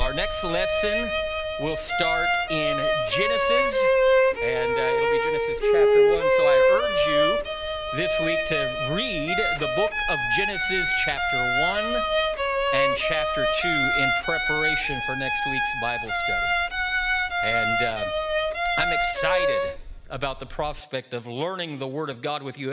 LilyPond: \new Staff \with { instrumentName = "violin" } { \time 4/4 \tempo 4 = 97 dis''2. f''4 | dis''4 cis''4 c''4 ais'4~ | ais'4 gis'4 c''4 d''4 | dis''2. f''8 dis''8 |
gis''4 fis''4 f''4 dis''4 | cis''4 dis''4 f''4 fis''4 | gis''2 f''4 fis''4 | f''4 dis''4 f''4 cis''4 | }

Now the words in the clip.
Our next lesson will start in Genesis, and uh, it'll be Genesis chapter 1. So I urge you this week to read the book of Genesis, chapter 1 and chapter 2, in preparation for next week's Bible study. And uh, I'm excited about the prospect of learning the Word of God with you.